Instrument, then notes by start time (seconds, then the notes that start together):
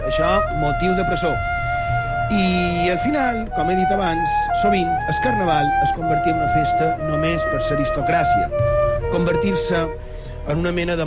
flute
0.00 D#5
0.45 F5
3.49 F#5
4.00 G#5
4.49 F5
4.73 F#5
4.97 G#5
5.46 G5
6.00 F5
6.97 D#5
7.98 F5
8.50 D5
9.00 A#4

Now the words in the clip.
Això, motiu de presó. I al final, com he dit abans, sovint el carnaval es convertia en una festa només per l'aristocràcia, convertir-se en una mena de